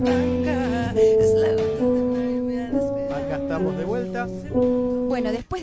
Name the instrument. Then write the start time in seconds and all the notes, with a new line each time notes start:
tuba
0.00 B3
0.94 A3
1.79 B3
2.72 C#4
3.57 F#3
4.53 B3